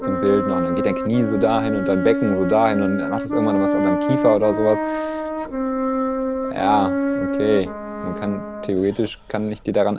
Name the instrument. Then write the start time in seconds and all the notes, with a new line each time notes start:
bassoon
0.00 C4
1.11 C#4
3.28 D4
4.40 D#4
5.49 C4
6.55 C#4
7.63 G#3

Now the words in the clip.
dem Bild noch und dann geht dein Knie so dahin und dein Becken so dahin und dann macht das irgendwann was an deinem Kiefer oder so was. Ja, okay. Man kann theoretisch kann ich dir daran